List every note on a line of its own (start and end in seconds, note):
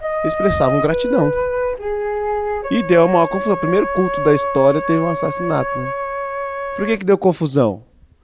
0.00 0.87 D#5
0.89 1.76 B4
1.78 2.63 G#4
2.63 6.98 C#5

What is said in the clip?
expressavam gratidão. E deu uma confusão. O primeiro culto da história teve um assassinato. Né? Por que, que deu confusão?